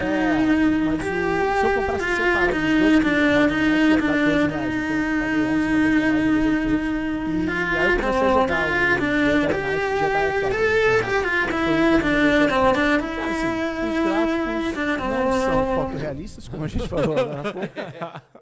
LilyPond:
\new Staff \with { instrumentName = "cello" } { \time 4/4 \tempo 4 = 120 dis'2 g'2 | f'4 dis'4 d'4 dis'4 | d'4 dis'2.~ | dis'2. f'4 |
c'4 f'4 d'4 g'4~ | g'4 a'4 g'8 f'8 e'4 | d'4 c'8 d'8 e'2~ | e'4. d'8 c'2 | }